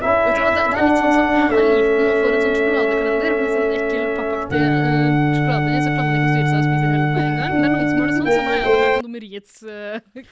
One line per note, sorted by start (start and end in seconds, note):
0.00 0.79 C#4
0.00 0.77 E4
0.00 8.25 A4
0.00 0.75 E5
0.75 1.52 D4
0.75 1.48 D4
0.75 1.50 F#5
1.48 4.48 A3
1.48 4.52 C#4
1.48 4.50 E5
4.50 7.50 D3
4.50 9.01 D4
4.50 8.25 F#5
7.50 8.24 D4
8.24 8.62 A#3
8.24 8.64 A#4
8.24 9.00 G5
8.63 9.01 A3
8.63 9.01 C5